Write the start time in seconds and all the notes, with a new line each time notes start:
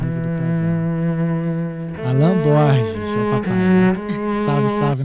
0.00 E3
1.96 A3
2.94 G#3
3.45 F#3
3.95 G#3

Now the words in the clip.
nível do casal. Alan Borges, ó o papai, ó. Salve, salve,